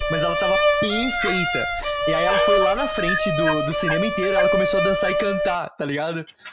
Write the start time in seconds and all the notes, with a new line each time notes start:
0.00 D5
0.89 F5
1.83 D5
2.77 D#5
3.71 D5